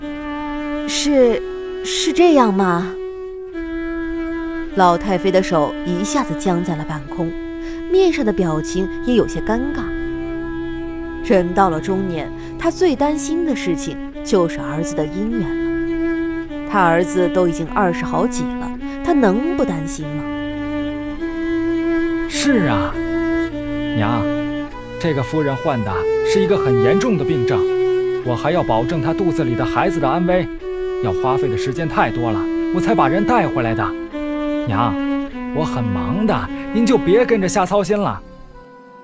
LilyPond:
\new Staff \with { instrumentName = "viola" } { \time 4/4 \tempo 4 = 51 d'4 fis'2 e'4 | d'2 e'2~ | e'2. cis'4 | d'4 e'4 d'4 b4 |
cis'4 d'4 e'4 d'8 e'8 | d'4 b'4 a'8 g'8 fis'4 | e'2 fis'4 e'4~ | e'4 d'8 cis'8 b4 cis'4 | }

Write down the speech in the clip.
是，是这样吗？老太妃的手一下子僵在了半空，面上的表情也有些尴尬。人到了中年，她最担心的事情就是儿子的姻缘了。她儿子都已经二十好几了，她能不担心吗？是啊，娘，这个夫人患的是一个很严重的病症，我还要保证她肚子里的孩子的安危，要花费的时间太多了，我才把人带回来的。娘，我很忙的，您就别跟着瞎操心了。